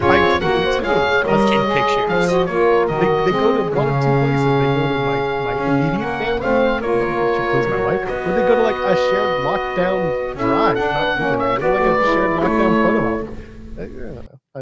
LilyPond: <<
  \new Staff \with { instrumentName = "oboe" } { \time 4/4 \tempo 4 = 145 cis''4 fis''4 f''4 dis''4~ | dis''4 f''8 dis''8 cis''4 dis''4~ | dis''4 f''2.~ | f''2~ f''8 fis''4 f''8~ |
f''8 cis''2. dis''8~ | dis''1~ | dis''4 e''4 fis''4. e''8 | d''2 cis''2 | }
  \new Staff \with { instrumentName = "horn" } { \time 4/4 gis'4 ais'8 c''8 cis''2~ | cis''4 c''4 ais'2 | gis'1~ | gis'2~ gis'8 ais'4 c''8~ |
c''8 ais'2. b'8~ | b'1~ | b'4 a'4. b'8 cis''4 | b'2 a'2 | }
  \new Staff \with { instrumentName = "saxophone" } { \time 4/4 f'4 fis'4 gis'4 ais'4 | gis'4. fis'8 f'4 fis'4 | c'4 cis'2.~ | cis'2.~ cis'8 c'8~ |
c'8 f'2 fis'4.~ | fis'1~ | fis'4 e'4 d'4 cis'4 | fis'4 e'2. | }
  \new Staff \with { instrumentName = "double bass" } { \time 4/4 cis'8 c'8 ais4 gis4 g4 | gis4 f4 ais4 dis4 | gis4 cis2.~ | cis4. cis'4 ais4 a8~ |
a8 ais2 fis4 b8~ | b1~ | b4 cis'4 d'4 ais4 | b8 a8 gis4 a2 | }
>>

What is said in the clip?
I, me too. I was- Kid pictures. they they go to one of two places. They go to my my immediate family, which includes my wife, or they go to like a shared lockdown drive, not Google or anything, but like a shared lockdown photo album. Uh, I, I.